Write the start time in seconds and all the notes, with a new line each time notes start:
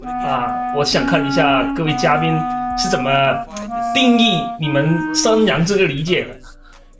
0.00 B3
0.91 C#4
1.82 B3
3.21 A#3
3.48 G#3
3.67 A#3
4.59 D#4